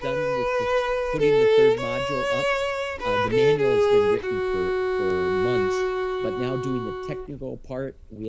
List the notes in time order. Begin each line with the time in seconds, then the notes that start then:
0.00 B4
1.19 A4
1.77 C#5
2.99 B4
3.31 A4
3.58 G#4
4.22 F#4